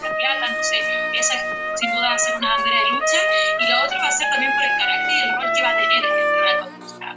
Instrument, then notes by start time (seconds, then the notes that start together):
trumpet
0.02 D#5
1.81 F5
2.08 D#5
2.41 C#5
3.00 D#5
3.58 E5
3.90 F#5
4.21 G#5
4.80 F#5
5.41 E5
6.01 D5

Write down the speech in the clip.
candidatas, entonces esa es, sin duda va a ser una bandera de lucha y lo otro va a ser también por el carácter y el rol que va a tener el Tribunal Constitucional.